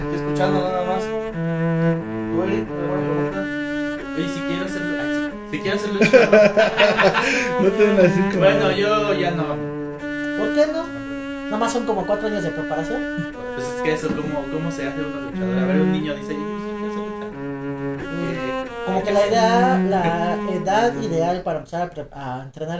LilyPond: \new Staff \with { instrumentName = "cello" } { \time 4/4 \tempo 4 = 90 d4 a4 e4 a,4 | d4 d'4 cis'4 d'4 | gis2 a8 ais8 b8 a8 | g8 a8 d2 d'4 |
cis'2 d'2 | b4 cis'2 fis4 | gis2 cis4 cis'8 c'8 | ais8 gis8 fis4 gis4 cis4 | }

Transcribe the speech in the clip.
estoy escuchando nada más. ¿Tú, Eric, alguna Yo. pregunta? Oye, si quiero hacerlo. Ay, sí. Si quiero hacer luchador. No te van a decir como... bueno, yo ya no, no. Pero, ¿Por qué no? no, bueno. Nada más son como cuatro años de preparación. Bueno, pues es que eso, ¿cómo, ¿cómo se hace uno luchador? A ver, un niño dice, yo, yo quiero ser luchador. ¿Qué- Como qué que la idea, la edad ideal para empezar a, pre- a entrenar